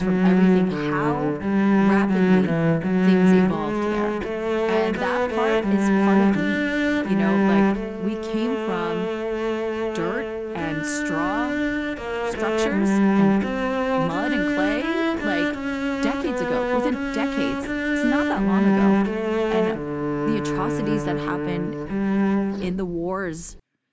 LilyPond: \new Staff \with { instrumentName = "cello" } { \time 4/4 \tempo 4 = 85 fis4 d4 g4 fis8 e8 | fis4 gis4 a4 b8 a8 | g4 d'4 g4 a4~ | a2. d'4~ |
d'4 ais8 a8 g4 c'4 | d'4 e'8 d'8 cis'4 b4 | cis'4 d'4 g4 a4 | d2. g4 | }